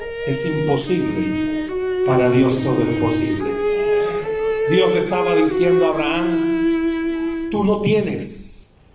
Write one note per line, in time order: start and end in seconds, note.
0.00 0.85 A#4
0.86 1.68 D#4
1.68 2.52 F#4
2.57 3.40 D#4
3.40 4.23 G#4
4.23 5.07 A4
5.10 5.50 G#4
5.50 5.92 F#4
5.92 7.61 E4